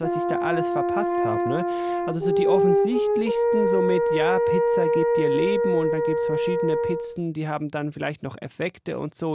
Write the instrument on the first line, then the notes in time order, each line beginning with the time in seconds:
horn
0.02 F4
2.20 G4
2.91 G#4
3.25 A#4